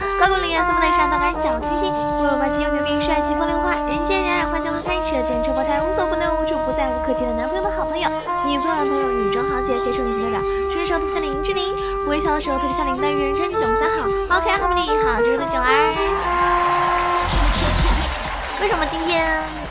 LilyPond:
\new Staff \with { instrumentName = "trombone" } { \time 4/4 \tempo 4 = 111 g'4 f'4. dis'8 d'4~ | d'1~ | d'4 dis'2.~ | dis'2.~ dis'16 f'8.~ |
f'16 g'2.~ g'8.~ | g'2. f'4 | g'4 a'4 g'8 e'8 f'8 a'8 | ais'8 e'8 a'8 g'8 f'2 | }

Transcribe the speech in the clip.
高冷艳色不带上档感小清新、温柔霸气又牛逼、帅气风流花、人见人爱、花见花开、车见车爆胎、无所不能、无处不在、无可替代男朋友的好朋友、女朋友的朋友、女中豪杰、接受女性的长、的时候特别像林志玲，微笑的时候特别像林黛玉，人称囧三好，好可爱好美丽好邪恶的囧儿。为什么今天